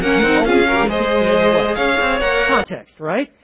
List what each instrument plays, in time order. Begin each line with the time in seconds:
0.00 cello A#3, viola C#4, violin A#4 F#5
0.22 cello C4, viola D#4
0.43 cello C#4, viola F4, violin G#4 F5
0.67 viola F#4, violin A#4
0.75 viola G4
0.88 cello G#3, viola G#4, violin C5 D#5
1.75 cello C#4, violin C#5 F5
2.00 cello C4
2.20 cello A#3, viola A#4, violin F#5